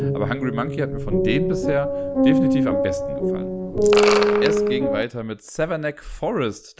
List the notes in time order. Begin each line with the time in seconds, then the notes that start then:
0.00 C#3
1.10 F#3
1.62 C#4
2.15 C4
2.69 C#4
3.20 F#3
3.76 G#3
4.80 C#4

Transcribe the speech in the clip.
Aber Hungry Monkey hat mir von denen bisher definitiv am besten gefallen. Es ging weiter mit Savanac Forest.